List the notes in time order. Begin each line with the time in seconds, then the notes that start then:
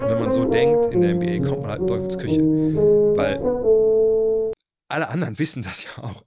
0.00 C#4
0.25 C4
0.50 A#3
0.93 F3
1.38 C#3
1.79 F#3
2.27 D#3
2.75 G#3
3.17 C#4
3.43 B3
3.62 A3